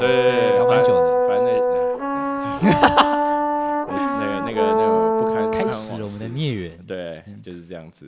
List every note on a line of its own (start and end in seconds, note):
0.00 1.98 B3
1.98 2.60 C#4
2.62 3.87 D4
3.89 4.51 C#4
4.52 5.77 A3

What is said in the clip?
对对，聊蛮久的。反正那哎。那那个那个那个不堪开始了我们的孽缘，对，就是这样子。